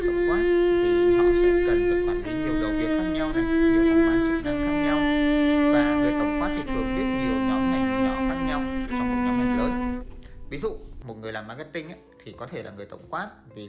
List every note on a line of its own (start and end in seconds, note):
0.00 2.22 F4
2.25 3.33 D#4
3.33 4.43 E4
4.43 6.66 D4
6.66 8.88 C4
8.89 10.01 B3